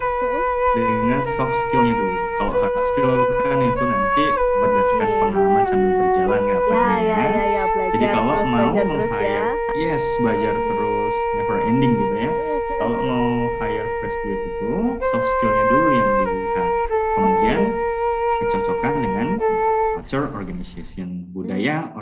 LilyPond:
\new Staff \with { instrumentName = "flute" } { \time 4/4 \tempo 4 = 96 b'2 ais'2 | b'2 cis''4 b'4 | a'8 g'8 fis'4 b'4 a'4~ | a'2 ais'2~ |
ais'1~ | ais'1 | c''2 ais'4 a'4 | ais'2. a'4 | }